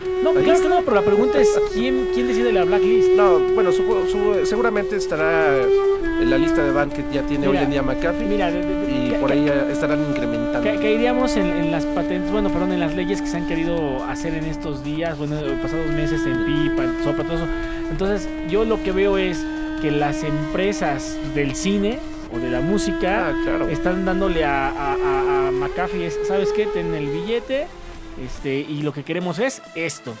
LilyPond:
\new Staff \with { instrumentName = "viola" } { \time 4/4 \tempo 4 = 70 fis'4 gis'4 fis'2~ | fis'2 g'4 e'4 | d'1~ | d'1~ |
d'2 e'2~ | e'4 dis'2.~ | dis'2 e'2~ | e'4 fis'4 gis'2 | }